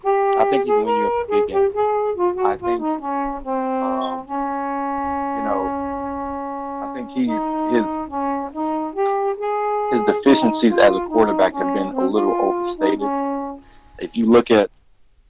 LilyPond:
\new Staff \with { instrumentName = "saxophone" } { \time 4/4 \tempo 4 = 141 g'4. gis'8 ais'4 gis'8 g'8 | gis'4 f'8 fis'8 f'8 dis'8 cis'4 | c'2 cis'2~ | cis'1~ |
cis'4 dis'2 cis'4 | dis'4 g'4 gis'2 | dis'4 f'4 dis'4 cis'4 | c'8 f'4. dis'8 cis'4. | }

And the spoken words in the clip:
I think he can win you a big game. I think, um, you know, I think he's his his deficiencies as a quarterback have been a little overstated. If you look at